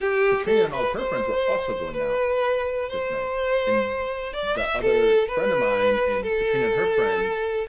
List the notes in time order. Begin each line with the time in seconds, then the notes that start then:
0.00 G4
0.45 A4
0.72 B4
0.97 C5
1.93 B4
2.89 C5
4.33 D5
4.56 E5
4.81 A4
5.28 B4
6.22 A4